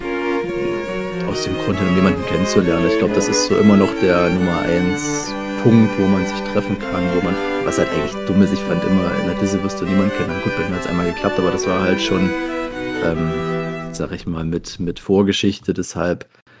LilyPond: <<
  \new Staff \with { instrumentName = "violin" } { \time 4/4 \tempo 4 = 137 ais'4 cis''2 dis''4 | e''4 dis''4 cis''4 b'4 | e''4 g''4 fis''2 | g''2.~ g''8 f''8~ |
f''4. e''4 d''4.~ | d''2~ d''8 e''8 fis''8 g''8~ | g''8 a''2 g''4 fis''8~ | fis''8 e''8 fis''4 e''2 | }
  \new Staff \with { instrumentName = "violin" } { \time 4/4 f'4 ais'2~ ais'8 c''8 | cis''4 c''4 a'4 gis'4 | a'1 | b'2.~ b'8 c''8~ |
c''8 g'4. a'8 b'4.~ | b'2~ b'8 c''4 b'8~ | b'8 e''4 d''4 b'4.~ | b'4. a'8 g'2 | }
  \new Staff \with { instrumentName = "viola" } { \time 4/4 cis'4 f'4 fis'2 | gis'4. fis'8 e'4 d'4 | e'2 d'2~ | d'2.~ d'8 c'8~ |
c'8 d'4 e'8 fis'8 g'4.~ | g'1~ | g'4. fis'4. e'4~ | e'4 dis'4 b2 | }
  \new Staff \with { instrumentName = "cello" } { \time 4/4 ais4. gis8 fis8 f8 dis4 | cis4 gis4 a4 b4 | cis'2 d'4 d4 | g2.~ g8 a8~ |
a8 b4 c'4 g4.~ | g2~ g8 c'8 d'8 e'8 | d'8 c'8 a8 d'8 b8 a8 g8 a8 | b4 b,4 e2 | }
>>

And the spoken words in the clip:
hm, aus dem Grund hin, um jemanden kennenzulernen. Ich glaube, das Ja. ist so immer noch der Nummer 1 Punkt, wo man sich treffen kann, wo man was halt eigentlich dumm ist. Ich fand immer, in der Disse wirst du niemanden kennenlernen. Gut, bei mir hat's einmal geklappt, aber das war halt schon, ähm, sage ich mal, mit mit Vorgeschichte, deshalb,